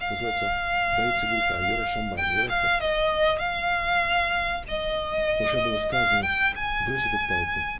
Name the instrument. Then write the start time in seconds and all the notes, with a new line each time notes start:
violin
0.00 F5
2.16 G5
2.49 F5
2.80 D#5
3.38 F5
4.68 D#5
5.91 F5
6.22 G5
6.55 G#5